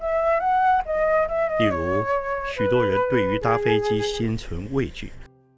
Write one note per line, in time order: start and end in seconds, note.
0.00 0.39 E5
0.39 0.82 F#5
0.85 1.28 D#5
1.28 1.49 E5
1.49 1.70 D#5
1.70 2.55 C#5
2.56 3.41 B4
3.41 4.26 G#4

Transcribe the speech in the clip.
例如，许多人对于搭飞机心存畏惧，